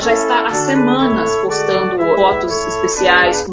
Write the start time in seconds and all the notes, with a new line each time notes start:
0.00 A3 C#4 E4 A4
0.49 D3 D4 F#4
0.73 G#4 B4
0.98 A3 E4 A4 C#5
1.46 G#3 F#4 D5
1.75 F#3
1.97 G#3 E4 B4 E5
2.46 A3 A4 C#5
2.95 B3 D4 G#4 B4
3.23 A4
3.32 B4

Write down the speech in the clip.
já está há semanas postando fotos especiais, com